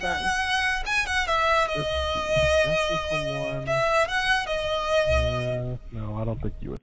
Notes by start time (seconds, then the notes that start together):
0.00 F#5
0.85 G#5
1.06 F#5
1.27 E5
1.67 D#5
3.66 E5
4.07 F#5
4.46 D#5